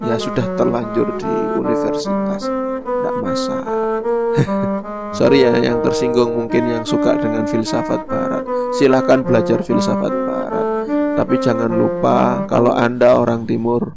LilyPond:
\new Staff \with { instrumentName = "bassoon" } { \time 4/4 \tempo 4 = 149 a8 gis8 fis4 gis4 a4 | d4 g4 c'4 b4 | c'4 a4 ais4 g4 | gis4 ais4 dis2 |
dis'4 d'2 dis'4 | c'4 b4 c'4 f4 | g4 c'4 a4 d'4 | c'4 f4 g4 c4 | }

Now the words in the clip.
Ya sudah terlanjur di universitas. Tidak masalah. Sorry ya yang tersinggung mungkin yang suka dengan filsafat barat. Silahkan belajar filsafat barat. Tapi jangan lupa kalau anda orang timur